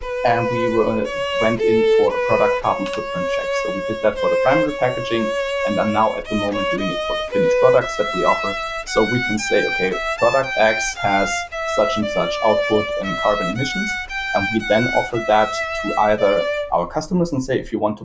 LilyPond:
\new Staff \with { instrumentName = "violin" } { \time 4/4 \tempo 4 = 115 b'2 cis''4 a'4 | b'4 cis''2. | c''4 cis''2. | dis''8 cis''8 dis''4 b'4 e''4~ |
e''4 fis''4 g''4 e''8 a''8 | g''4 f''4 e''4 d''4~ | d''4 e''4 fis''4 g''4 | fis''4 e''2 d''4 | }